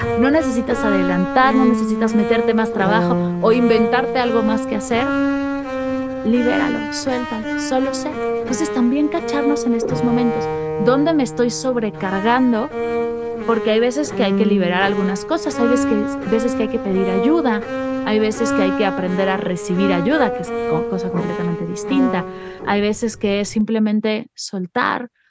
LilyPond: \new Staff \with { instrumentName = "double bass" } { \time 4/4 \tempo 4 = 85 ais8 c'8 cis'4 a4 ais4 | f4 ais4 c'4 cis'4 | c'4 d'4 dis'8 d'8 c'8 ais8 | gis4 ais4 dis2~ |
dis4 dis'4 ais4 gis4 | g4 gis4 cis'4 c'4 | ais4 c'4 cis'4 gis4 | cis'8 b8 ais4 gis4 fis4 | }